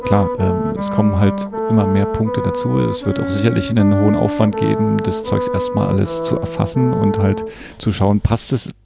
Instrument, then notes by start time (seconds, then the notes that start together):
bassoon
0.00 B3
0.36 A3
0.75 G3
1.51 A3
2.23 B3
3.00 C#4
3.76 D4
4.51 A3
5.23 B3
6.03 E3
6.73 A3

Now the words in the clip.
Klar, ähm, es kommen halt immer mehr Punkte dazu. Es wird auch sicherlich einen hohen Aufwand geben, das Zeugs erstmal alles zu erfassen und halt zu schauen, passt das